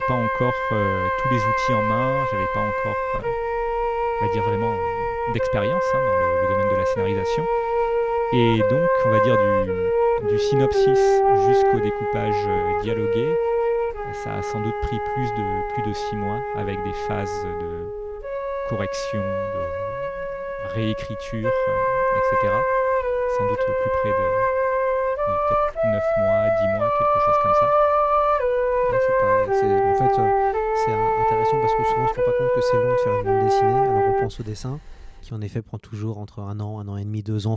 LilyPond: \new Staff \with { instrumentName = "flute" } { \time 4/4 \tempo 4 = 56 c''2. ais'4~ | ais'4 c''4. ais'4. | c''4 ais'8 gis'8 g'4 gis'4 | ais'4 gis'2.~ |
gis'4 cis''2. | c''4. b'8 c''4. d''8 | e''4 d''4. b'8 c''8 g'8~ | g'8 a'4. b'4 g'4 | }